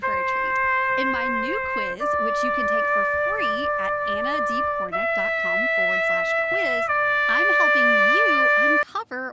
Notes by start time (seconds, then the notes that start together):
0.02 C5
1.99 D5
4.91 E5
6.88 D5